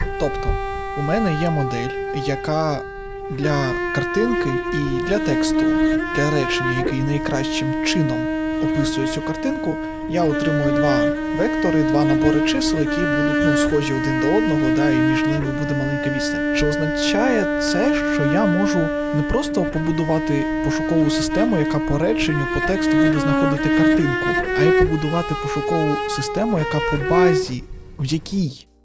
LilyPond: \new Staff \with { instrumentName = "cello" } { \time 4/4 \tempo 4 = 70 g'1 | f'2 dis'4 f'4 | dis'1 | d'4 dis'2 d'4 |
dis'2 d'2~ | d'2. dis'4~ | dis'2 f'8 dis'8 cis'8 dis'8 | f'8 fis'8 gis'2 ais'8 fis'8 | }